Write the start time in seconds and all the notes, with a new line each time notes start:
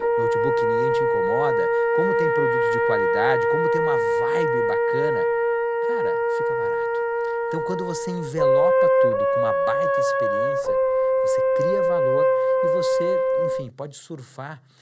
0.00 A#4
8.36 C5
9.11 C#5
10.64 C5